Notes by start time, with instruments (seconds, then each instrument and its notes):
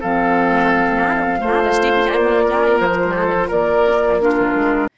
0.00 bassoon F3, clarinet C4, oboe A4, flute F5
1.40 bassoon A3, clarinet F4, oboe C5
2.08 bassoon A#3, flute D5
2.43 oboe A#4
2.80 bassoon F3, flute C5
3.16 oboe A4
3.47 bassoon A#3, oboe A#4, flute D5
4.20 clarinet D4, oboe F4, flute A#4
4.54 bassoon G#3